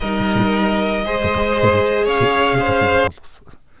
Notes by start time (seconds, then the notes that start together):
0.00 G3 D#4 A#4 D#5
1.04 G#3 G#4 C5
2.05 C#4 C#5 F5
2.59 C5